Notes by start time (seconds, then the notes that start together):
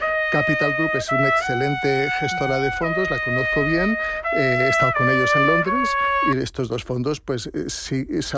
0.00 D#5
1.07 E5
1.41 F#5
2.81 D#5
4.23 E5
4.93 D5
5.65 C#5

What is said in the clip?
Capital Group es una excelente gestora de fondos, la conozco bien, eh, he estado con ellos en Londres y estos dos fondos pues eh, sí se